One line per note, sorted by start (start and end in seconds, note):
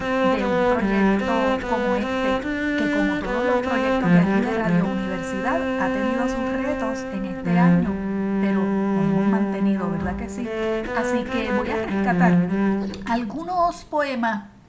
0.00 0.39 C4
0.39 0.79 B3
0.80 1.20 G3
1.20 1.60 C4
1.62 2.02 B3
2.02 2.42 C4
2.42 3.23 D4
3.25 3.64 B3
3.64 4.03 C4
4.03 4.23 F3
4.23 4.43 G3
4.44 4.64 A3
4.64 4.84 F3
4.84 7.43 C4
7.43 7.84 F3
7.84 10.44 G3
10.44 10.84 A3
10.86 11.26 B3
11.27 11.45 C4
11.45 11.65 B3
11.67 11.87 A3
11.89 12.09 G3
12.09 12.48 F3
12.48 12.88 G3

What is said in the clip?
de un proyecto como este, que como todos los proyectos de aquí de Radio Universidad ha tenido sus retos en este año, pero nos hemos mantenido, ¿verdad que sí? Así que voy a rescatar algunos poemas.